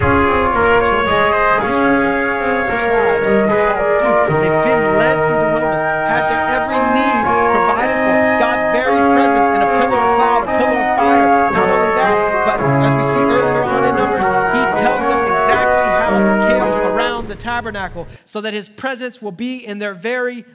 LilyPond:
<<
  \new Staff \with { instrumentName = "flute" } { \time 4/4 \tempo 4 = 112 cis''2 dis''4 f''4~ | f''2 dis''4 d''4 | dis''2~ dis''8 g''4.~ | g''8 gis''4. ais''8 gis''4.~ |
gis''8 f''2 ais''4 gis''8 | fis''8 f''4 dis''2 cis''8~ | cis''4. fis''2~ fis''8~ | fis''8 e''8 dis''4 cis''8 dis''8 b'4 | }
  \new Staff \with { instrumentName = "trumpet" } { \time 4/4 gis'4 ais'8 cis''4 c''8 cis''4~ | cis''2~ cis''8 b'8 ais'4~ | ais'1~ | ais'8 c''4 cis''4 dis''4.~ |
dis''8 cis''2. dis''8~ | dis''8 cis''2 c''4 gis'8~ | gis'4. fis'8 gis'8 ais'4 b'8 | cis''4 b'4 ais'4 gis'4 | }
  \new Staff \with { instrumentName = "trombone" } { \time 4/4 f'2 gis'2~ | gis'4 ais'4. gis'4 f'8 | dis'1~ | dis'4. f'4 dis'4.~ |
dis'8 gis'2 fis'8 f'8 dis'8~ | dis'8 gis'4 a'4 gis'8 fis'8 e'8~ | e'4 dis'8 cis'4 fis'8 e'8 dis'8 | cis'8 fis'4. dis'2 | }
  \new Staff \with { instrumentName = "double bass" } { \time 4/4 cis'8 c'8 ais4 gis4 cis'4~ | cis'8 c'8 ais8 gis8 g8 gis4 ais8 | dis2.~ dis8 dis'8~ | dis'8 c'4 ais4 c'4.~ |
c'8 cis'4. c'8 ais4 c'8~ | c'8 cis'4 fis4 gis4 cis8~ | cis8 cis'8 b8 ais8 gis8 fis4 gis8 | ais4 b4 g4 gis4 | }
>>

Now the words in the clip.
what the children of Israel the tribes have been called to do. They've been led through the wilderness, had their every need provided for. God's very presence in a pillar of cloud, a pillar of fire. Not only that, but as we see earlier on in Numbers, he tells them exactly how to camp around the tabernacle so that his presence will be in their very